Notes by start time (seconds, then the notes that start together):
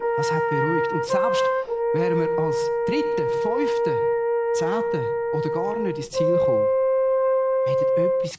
0.00 A#4
1.09 C5
1.67 A#4
6.13 C5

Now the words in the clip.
Das hat beruhigt. Und selbst wären wir als Dritte, Fünfte, Zehnte oder gar nicht ins Ziel gekommen, wir hätten etwas